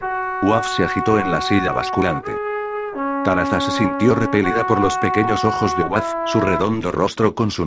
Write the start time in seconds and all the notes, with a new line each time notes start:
0.01 F#4
2.23 G#4
2.94 C#4
4.42 F#4
5.95 E4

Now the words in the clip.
Waf se agitó en la silla basculante. Taraza se sintió repelida por los pequeños ojos de Waz, su redondo rostro con su